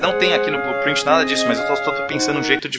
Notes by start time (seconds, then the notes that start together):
0.00 G#3 G#4 C5 F#5
0.50 C#4 C#5 F5
1.05 C4 D#5
1.56 C#4 F5
1.83 C#5
2.08 D#4 F#4 C5 F#5
2.32 A#4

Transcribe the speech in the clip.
Não tem aqui no blueprint nada disso, mas eu tô, tô pensando um jeito de